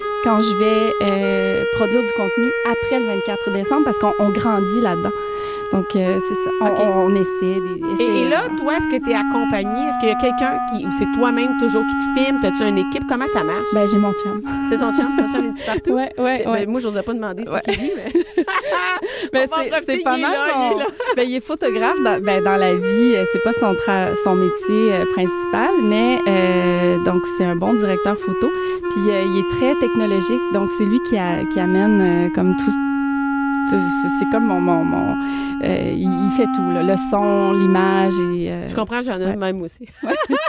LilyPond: \new Staff \with { instrumentName = "clarinet" } { \time 4/4 \tempo 4 = 50 gis'4 ais'2 gis'4~ | gis'4 fis'4. e'8 dis'8 cis'8 | b4 cis'2 gis'4 | cis'4 gis'2.~ |
gis'2 fis'8 gis'8 ais'4 | gis'8 fis'8 f'2 gis'8 fis'8 | f'2 dis'4 cis'4~ | cis'2 c'4 f'4 | }